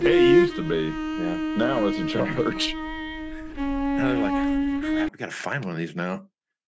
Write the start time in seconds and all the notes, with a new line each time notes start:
0.01 F4
0.49 D#4
3.56 C#4
4.82 D#4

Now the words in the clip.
Like, It used to be. yeah. Now it's a charge. Now they're like, crap, we got to find one of these now.